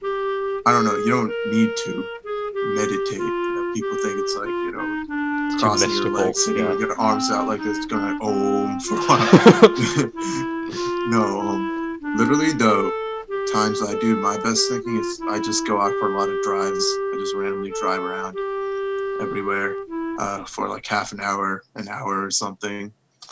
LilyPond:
\new Staff \with { instrumentName = "clarinet" } { \time 4/4 \tempo 4 = 95 g'4 gis'4 ais'4. gis'8 | g'4 f'4 g'4 f'8 dis'8 | d'4 f'4 g'4 c'4 | dis'8 d'8 c'4 f'2 |
e'4 f'4 e'4 d'4 | a'4 g'4 a'4 g'8 f'8 | e'4 g'2. | a'4 g'2~ g'8 e'8 | }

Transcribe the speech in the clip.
I don't know. You don't need to meditate. People think it's like you know It's crossing your legs, sitting yeah. with your arms out like this, going like om for a while. no, um, literally the times I do my best thinking is I just go out for a lot of drives. I just randomly drive around everywhere uh, for like half an hour, an hour or something,